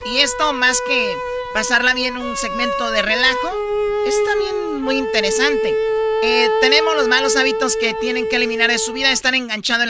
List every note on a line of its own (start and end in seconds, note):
0.01 2.20 B4
2.20 3.07 C#5
3.09 3.51 B4
3.51 4.81 G#4
4.81 9.19 A4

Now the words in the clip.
Y esto más que pasarla bien un segmento de relajo, es también muy interesante. Eh, tenemos los malos hábitos que tienen que eliminar de su vida, estar enganchado en